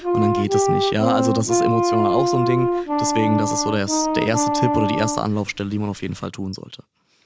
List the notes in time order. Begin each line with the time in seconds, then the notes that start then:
0.00 F4
0.45 G4
0.96 C4
1.44 F4
2.83 D4
3.85 D#4
4.29 D4